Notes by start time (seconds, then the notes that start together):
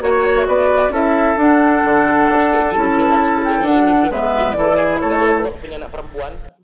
0.00 A#3 F#4 C#5
0.47 B3 B4 D5
0.89 C#4 E4 A4 E5
1.37 D4 F#5
1.84 D3
2.29 D4
2.72 C#4 E4 A5
3.44 G5
3.62 D4 F#5
4.10 G#3 B3 B4 E5
4.51 E3 E4 D5
4.58 A4
4.76 G#4
4.99 A3 A4 C#5